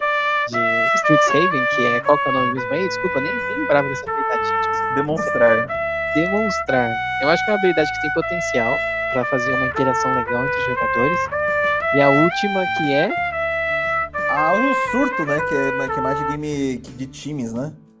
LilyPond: \new Staff \with { instrumentName = "trumpet" } { \time 4/4 \tempo 4 = 117 d''4 e''4 d''8 cis''8 d''4 | cis''4 b'2. | a'2 d''4 e''4~ | e''4 fis''2. |
e''2 d''4 a'4 | b'4 c''4 d''4 e''4 | g''4. f''8 e''4. d''8 | c''4 b'8 c''16 d''16 b'4 a'4 | }